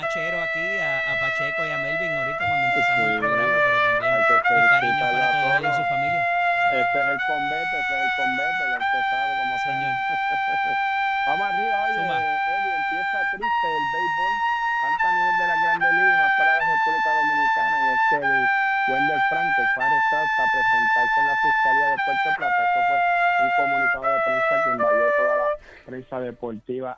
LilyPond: \new Staff \with { instrumentName = "trumpet" } { \time 4/4 \tempo 4 = 75 e''2. f''4 | d''4 e''8 f''8 g''4 f''4~ | f''4 fis''2 g''4~ | g''1~ |
g''8. ais''2 a''4 g''16~ | g''8. a''2 g''4~ g''16~ | g''8. a''2~ a''8. g''8 | f''2 e''4 d''4 | }